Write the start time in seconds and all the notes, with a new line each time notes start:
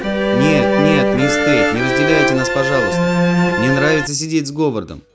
0.00 G3 G4 B4 D5
1.17 D4 A4 D5 F5
1.75 E4 G4 C5 G5
2.32 F4 A5
2.91 F3
3.50 F4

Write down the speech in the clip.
«Нет, нет, мисс Тейт, не разделяйте нас, пожалуйста. Мне нравится сидеть с Говардом.